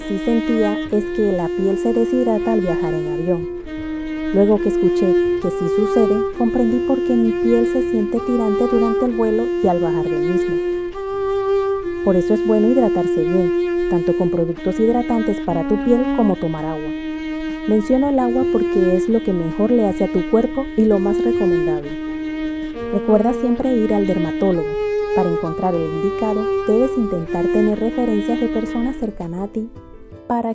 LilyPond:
\new Staff \with { instrumentName = "viola" } { \time 4/4 \tempo 4 = 66 dis'4 f'2. | dis'4 f'4 g'4 f'4~ | f'4 g'4 f'2 | g'4 f'2. |
dis'4 cis'4 dis'2 | f'4 dis'2 f'4 | dis'4 ais4 dis'4 gis'4 | g'2 f'8 dis'4. | }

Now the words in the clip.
sí sentía, es que la piel se deshidrata al viajar en avión. Luego que escuché que sí sucede, comprendí por qué mi piel se siente tirante durante el vuelo y al bajar del mismo. Por eso es bueno hidratarse bien, tanto con productos hidratantes para tu piel como tomar agua. Menciono el agua porque es lo que mejor le hace a tu cuerpo y lo más recomendable. Recuerda siempre ir al dermatólogo, para encontrar el indicado, debes intentar tener referencias de personas cercanas a ti para